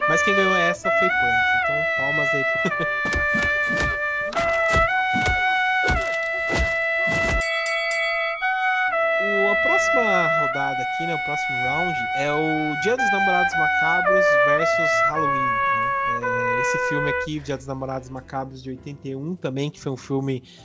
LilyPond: \new Staff \with { instrumentName = "trumpet" } { \time 4/4 \tempo 4 = 111 d''4. e''8 fis''4 e''4~ | e''4 d''2. | e''4 fis''2 e''4~ | e''2.~ e''8 fis''8~ |
fis''8 e''2. fis''8~ | fis''1 | g''4 fis''4 d''4 e''4 | cis''2 b'2 | }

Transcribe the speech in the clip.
Mas quem ganhou essa foi Pânico. Então palmas aí pro. O, a próxima rodada aqui, né? O próximo round é o Dia dos Namorados Macabros versus Halloween, né? É, esse filme aqui, Dia dos Namorados Macabros de 81, também, que foi um filme